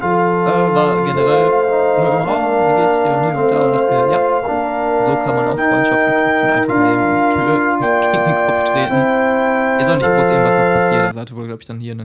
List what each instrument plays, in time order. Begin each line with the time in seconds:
0.00 tuba F3, trombone F4, horn A4, trumpet F5
1.13 tuba A3, horn C5
1.68 trombone D#4
2.23 tuba A#3, trombone D4, horn A#4
3.34 tuba A3, trombone C4, horn C5
3.87 trombone F4
4.43 tuba A#3, trombone D4, horn A#4
5.56 trombone D#4, tuba D#4, trumpet G5
6.67 tuba D4, trombone F4, trumpet F5
7.79 tuba A#3, horn D5, trumpet G5
8.89 tuba C4, trombone E4, horn C5
10.01 tuba F3, trombone A4, trumpet F5